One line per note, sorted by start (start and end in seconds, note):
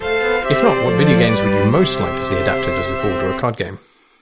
0.00 0.21 A3
0.00 0.42 A4
0.00 1.27 C5
0.00 0.44 F5
0.21 0.42 B3
0.43 0.86 C4
0.43 0.84 G4
0.43 0.64 E5
0.64 1.71 D5
0.84 1.29 F3
0.84 1.24 A4
1.24 1.72 G3
1.24 3.38 G4
1.24 1.70 B4
1.70 2.98 C3
1.70 3.41 C5
1.70 3.42 E5
2.98 3.41 C4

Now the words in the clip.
If not, what video games would you most like to see adapted as a board or a card game?